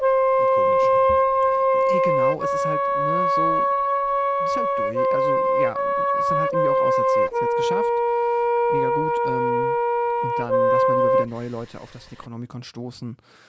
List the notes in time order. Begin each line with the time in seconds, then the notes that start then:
0.00 C5
2.37 C#5
4.93 C5
5.72 C#5
6.51 C5
7.31 A#4
10.47 C5